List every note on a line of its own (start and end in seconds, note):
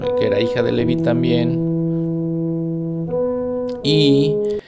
0.01 0.78 B3
0.78 3.07 E3
3.07 3.82 B3
3.82 4.59 G#3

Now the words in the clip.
que era hija de Leví también, y